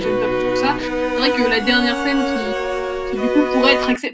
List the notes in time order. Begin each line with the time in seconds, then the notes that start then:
0.00 B2 D#4 F#4 B4
0.80 B3 B4 F#5
1.60 A#3 C#4 C#5
2.40 F#4
3.15 B3 B4 D#5